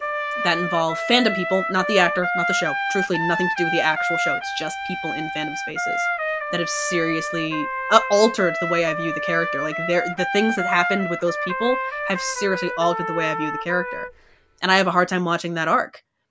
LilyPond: \new Staff \with { instrumentName = "trumpet" } { \time 4/4 \tempo 4 = 136 d''2 e''2 | d''4 f''4 g''4 a''4 | g''4 f''4 g''2~ | g''4 f''4 dis''8 d''4.~ |
d''4 c''2 e''4 | d''2 e''8 f''8 g''4 | f''4 e''8 d''8 c''4 d''8 c''8 | b'4 a'2 b'4 | }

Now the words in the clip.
that involve fandom people, not the actor, not the show. Truthfully, nothing to do with the actual show. It's just people in fandom spaces that have seriously uh, altered the way I view the character. Like there, the things that happened with those people have seriously altered the way I view the character, and I have a hard time watching that arc.